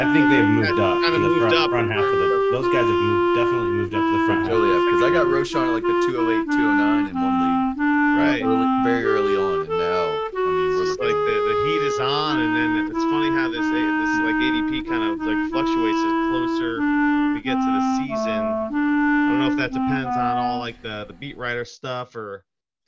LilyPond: \new Staff \with { instrumentName = "clarinet" } { \time 4/4 \tempo 4 = 93 d'4 f'2 g'4 | f'2 e'4 f'4~ | f'8 e'8 f'8 e'8 d'4 c'4 | d'4 c'4 g'4 a'4 |
fis'4 gis'2 dis'4 | e'4 dis'2 e'8 dis'8 | e'2 d'4 c'4 | a4 d'4. c'8 b4 | }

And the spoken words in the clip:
I think they've moved up to kinda the moved front, up front half of terms the. Those guys have moved definitely moved up to the front half. totally of have the because I got round. Roschon at like the 208, 209 in one league. uh, right. early, very early on. And now, I mean, It's we're just looking like the, the heat is on, and then it's funny how this this Hmm. like ADP kind of like fluctuates as closer we get to the season. I don't know if that depends on all like the the beat writer stuff or.